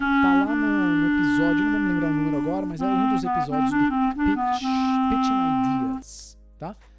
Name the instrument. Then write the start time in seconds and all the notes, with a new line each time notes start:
clarinet
0.00 C#4
0.45 D4
2.76 C4
3.22 B3
3.48 C4
3.69 D4
3.89 C4
4.15 D4
4.35 B3
4.60 C4